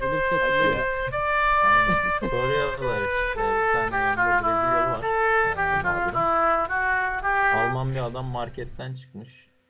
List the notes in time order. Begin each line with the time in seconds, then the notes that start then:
0.00 C5
1.11 D5
2.21 C5
2.81 B4
3.36 A4
3.91 G4
4.16 F4
4.41 E4
5.01 A4
5.56 G4
5.83 F4
6.13 E4
6.68 F#4
7.22 G4